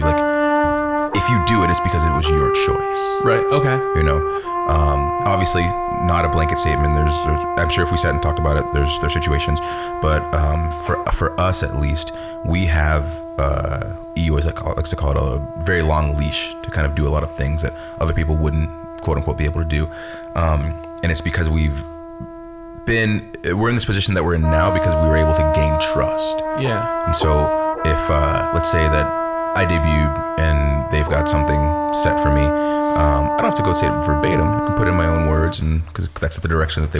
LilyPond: \new Staff \with { instrumentName = "trombone" } { \time 4/4 \tempo 4 = 54 d'4 f'4 g'2 | f'1~ | f'2 e'2~ | e'1~ |
e'1~ | e'2 dis'2 | e'8 dis'8 e'2. | d'1 | }